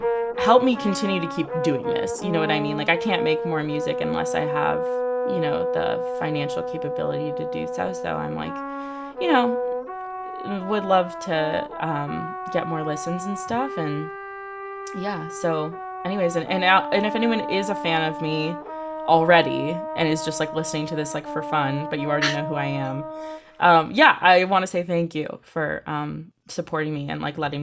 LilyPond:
\new Staff \with { instrumentName = "trombone" } { \time 4/4 \tempo 4 = 82 ais8 b8 cis'4 b8 ais8 gis4 | ais4 b2.~ | b2.~ b8 cis'8~ | cis'8 b4 fis'4 e'4 d'8 |
e'8 fis'2 g'4.~ | g'4. fis'4 d'4.~ | d'4. dis'2~ dis'8~ | dis'4 d'4 dis'2 | }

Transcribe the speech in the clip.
help me continue to keep doing this. You know what I mean? Like I can't make more music unless I have, you know, the financial capability to do so. So I'm like, you know, would love to um get more listens and stuff and yeah, so anyways and and, out- and if anyone is a fan of me already and is just like listening to this like for fun, but you already know who I am. Um yeah, I want to say thank you for um supporting me and like letting